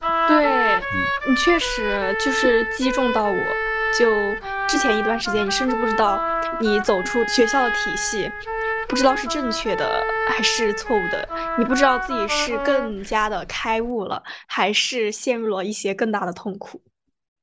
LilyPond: \new Staff \with { instrumentName = "oboe" } { \time 4/4 \tempo 4 = 149 e'4 a'4 cis''4 d''4 | b'4 a'2 b'4 | a'2. g'4~ | g'4 f'8 g'8 a'4 e'4~ |
e'8 fis'8 gis'2.~ | gis'4 a'4 b'8 gis'8 e'4 | a'2. gis'4 | e'4 fis'4 e'8 d'8 cis'4 | }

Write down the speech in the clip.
对，嗯。你确实就是击中到我。就之前一段时间，你甚至不知道你走出学校的体系，不知道是正确的还是错误的，你不知道自己是更加的开悟了，还是陷入了一些更大的痛苦。